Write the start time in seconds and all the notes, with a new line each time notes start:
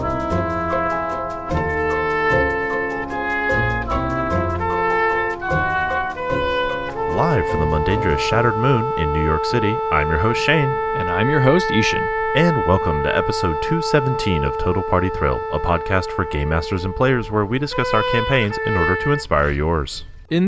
0.00 E4
1.52 A4
3.09 G#4
3.86 E4
4.59 A4
5.40 F#4
6.15 B4
6.94 A4
17.70 B4
18.49 A4